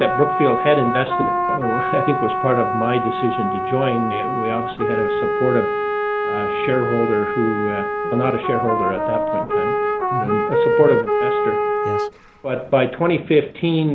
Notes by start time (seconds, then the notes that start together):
0.00 F#4
1.08 F4
1.60 F#4
4.78 G#4
8.43 F#4
8.67 F4
8.94 D#4
9.49 G#4
10.00 F#4
10.27 G#4
10.51 A#4
11.06 G#4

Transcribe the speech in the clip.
that Brookfield had invested, oh, I think, was part of my decision to join. We obviously had a supportive uh, shareholder who, uh, well, not a shareholder at that point in time, mm-hmm. but a supportive investor. Yes. But by 2015,